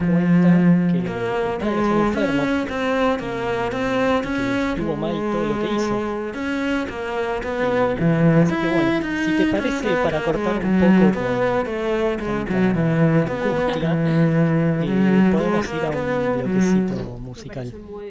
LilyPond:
\new Staff \with { instrumentName = "cello" } { \time 4/4 \tempo 4 = 113 f2 ais4 gis4 | cis'4 c'4 ais4 c'4 | cis'4 gis2. | cis'4 ais4 b4 e4 |
e'4 dis'4 cis'8 b8 ais8 gis8 | fis4 b4 a4 gis8 fis8 | e4 b4 e2 | fis4 gis8 ais8 b4 fis4 | }